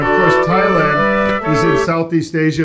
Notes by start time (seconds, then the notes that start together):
0.00 D3 F#4 A4 D5
0.24 E3
0.46 F#3 A4 D5
0.93 G3 B4 E5
1.40 A3 A4 C#5
1.62 G4